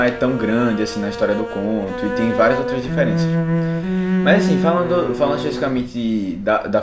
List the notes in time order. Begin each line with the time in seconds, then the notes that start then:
0.00 A#3
1.88 B3
2.87 E3
3.82 F#3
4.75 B2